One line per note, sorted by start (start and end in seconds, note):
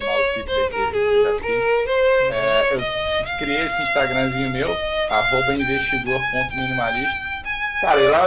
0.00 0.46 C#5
0.47 0.70 C5
0.71 0.93 A#4
0.93 1.39 G#4
1.42 1.86 A#4
1.86 2.31 C5
2.31 2.78 C#5
2.78 3.25 D#5
3.25 4.64 F5
4.65 5.09 D#5
5.09 5.56 F5
5.58 6.05 G5
6.05 6.50 G#5
6.50 7.43 G5
7.44 7.90 G#5
7.90 8.14 D5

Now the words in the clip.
maluquices aí que, que eu já fiz. Uhum. É, eu criei esse Instagramzinho meu, arroba investidor.minimalista. Cara, e lá